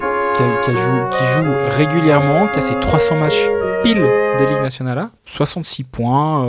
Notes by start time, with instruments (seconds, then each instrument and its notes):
0.00 tuba C#4, trombone F4, horn G#4, trumpet C#5
0.72 tuba F#3, trombone F#4, horn A#4
1.09 horn C5, trumpet D#5
1.41 tuba C#3, trombone G#4, horn C#5, trumpet F5
2.17 tuba C#4
2.53 tuba C4
2.88 tuba A#3, trombone A#4
3.25 tuba G#3
3.59 tuba F#3, trumpet D#5
3.95 tuba G#3, trombone G#4, horn C5